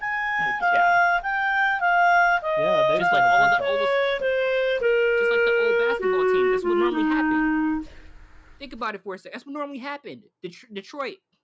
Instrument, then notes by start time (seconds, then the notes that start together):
clarinet
0.00 G#5
0.60 F5
1.22 G5
1.80 F5
2.41 D#5
3.00 F5
3.60 C#5
4.20 C5
4.81 A#4
5.99 F#4
6.61 F4
6.91 D#4